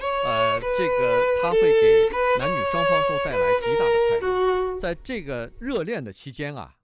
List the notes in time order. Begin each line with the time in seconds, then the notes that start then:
0.00 C#5
0.61 B4
1.50 A4
2.12 B4
2.40 C#5
3.31 B4
3.61 A#4
4.21 F#4